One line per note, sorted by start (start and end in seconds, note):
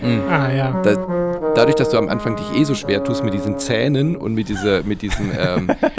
0.00 0.71 C#3
0.71 1.06 F#3
1.07 1.39 F3
1.39 2.07 D#3
2.07 2.78 G#3
2.81 4.22 C#3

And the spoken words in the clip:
Ah ja. Da, dadurch, dass du am Anfang dich eh so schwer tust mit diesen Zähnen und mit, dieser, mit diesem ähm,